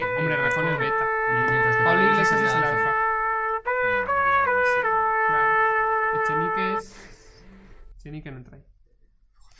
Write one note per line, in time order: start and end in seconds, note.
0.00 0.78 B4
0.78 3.62 A4
3.65 4.06 B4
4.07 4.46 C#5
4.46 4.83 B4
4.83 6.86 A4